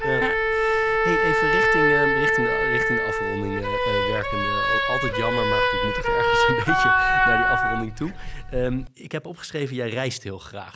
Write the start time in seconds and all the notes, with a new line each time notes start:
0.00 A4
3.62 B4
4.22 C#5
5.12 B4
6.04 A#4
6.66 F#4